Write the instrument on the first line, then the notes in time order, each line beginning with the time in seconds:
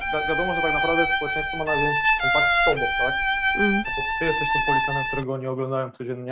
violin
0.00 G5
1.66 A5
2.19 F5
2.75 G5
3.84 A5